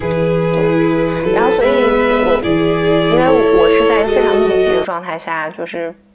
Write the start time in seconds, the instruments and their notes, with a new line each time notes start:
0.00 tuba E3, viola E4, violin G#4 B4
1.23 tuba F#3, violin A4
1.60 tuba G#3, viola B3, violin B4 E5
2.42 tuba E3, viola E4, violin G#4 D5
3.23 tuba A3, violin A4 C#5
4.04 tuba G#3, viola F#4, violin D#5
4.43 tuba F#3